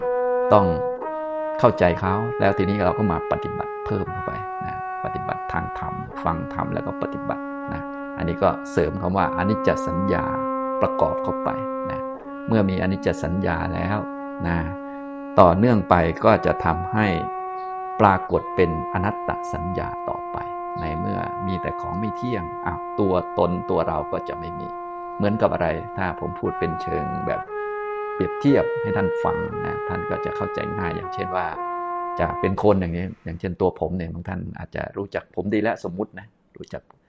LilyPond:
\new Staff \with { instrumentName = "trombone" } { \time 4/4 \tempo 4 = 59 b4 dis'4 gis'2 | fis'2 cis'2~ | cis'4 c'2. | cis'1 |
fis'2 f'2~ | f'1~ | f'2 fis'4 gis'4 | ais'4 gis'4. fis'8 f'4 | }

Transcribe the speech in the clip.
ต้องเข้าใจเขา แล้วทีนี้เราก็มาปฏิบัติเพิ่มเข้าไปนะปฏิบัติทางธรรมฟังธรรมแล้วก็ปฏิบัตินะอันนี้ก็เสริมคำว่าอนิจจสัญญาประกอบเข้าไปนะเมื่อมีอนิจจสัญญาแล้วนะต่อเนื่องไปก็จะทำให้ปรากฏเป็นอนัตตสัญญาต่อไปในเมื่อมีแต่ของไม่เที่ยงอ้าวตัวตนตัวเราก็จะไม่มีเหมือนกับอะไร ถ้าผมพูดเป็นเชิงแบบเปรียบเทียบให้ท่านฟังนะท่านก็จะเข้าใจง่ายอย่างเช่นว่าจะเป็นคนอย่างนี้ อย่างเช่นตัวผมเนี่ยบางท่านอาจจะรู้จักผมดีแล้วสมมุตินะรู้จัก